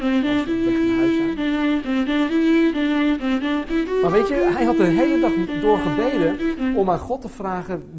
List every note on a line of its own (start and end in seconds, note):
0.00 0.22 C4
0.22 0.45 D4
0.46 1.36 E4
1.36 1.82 D4
1.84 2.06 C4
2.06 2.29 D4
2.29 2.73 E4
2.73 3.19 D4
3.19 3.41 C4
3.41 3.64 D4
3.69 3.86 E4
3.86 4.08 F#4
4.08 4.31 G4
4.34 4.57 F4
4.57 5.47 E4
5.47 6.38 D4
6.39 6.57 E4
6.57 6.80 C4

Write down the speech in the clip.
als ze op weg naar huis zijn. Maar weet je, hij had de hele dag door gebeden om aan God te vragen